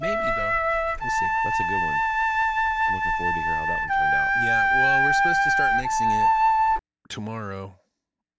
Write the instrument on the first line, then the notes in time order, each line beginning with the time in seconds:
flute
0.00 E5
0.99 A5
3.88 G5
5.82 A5